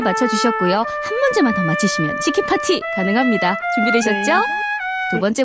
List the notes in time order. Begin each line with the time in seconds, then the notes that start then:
0.00 A4
0.82 D5
2.80 E5
3.61 F5
4.00 G#5
4.79 F#5